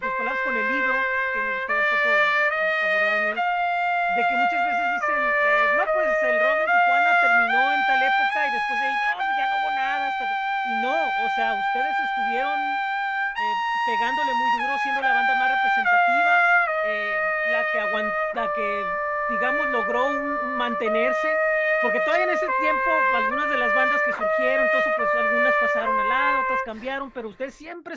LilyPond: \new Staff \with { instrumentName = "trumpet" } { \time 4/4 \tempo 4 = 72 c''2 d''4 dis''4 | f''2 d''4 dis''4 | f''4 g''4 gis''4 g''4~ | g''1 |
ais''4. gis''8 g''4 f''4 | dis''2 d''2~ | d''4 dis''2 c''4 | d''4 dis''4 d''4 c''4 | }